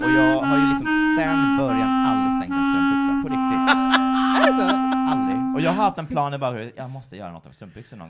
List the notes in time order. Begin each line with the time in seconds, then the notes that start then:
0.00 D#4
0.39 C#4
0.82 D#4
1.22 C#4
1.63 C4
2.47 C#4
3.26 C4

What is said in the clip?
Och jag har ju liksom sen början aldrig slängt en strumpbyxa, på riktigt. Är det så? Aldrig. Och jag har haft en plan i bara jag måste göra något av strumpbyxor någon